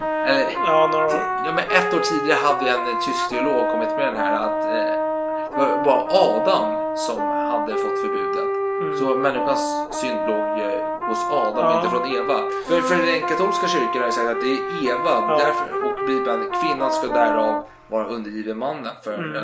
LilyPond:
\new Staff \with { instrumentName = "trombone" } { \time 4/4 \tempo 4 = 109 dis'4 f'4 fis'4 gis'4~ | gis'8 fis'8 f'4 dis'4. d'8 | dis'2 d'4 dis'4~ | dis'4 d'4 g'2~ |
g'4 d'4 dis'2 | f'4 dis'8 f'8 g'4 c'4 | f'2 g'4 f'4~ | f'8 g'16 gis'16 g'4 f'8 dis'8 d'4 | }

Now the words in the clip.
Eller, Ja, några... ja, men ett år tidigare hade en eh, tysk teolog kommit med den här att eh, det var bara Adam som hade fått förbudet. Mm. Så människans synd låg eh, hos Adam, Ja. inte från Eva. För, för den katolska kyrkan har ju sagt att det är Eva Ja. därför, och Bibeln, kvinnan ska därav vara undergiven mannen för Mm.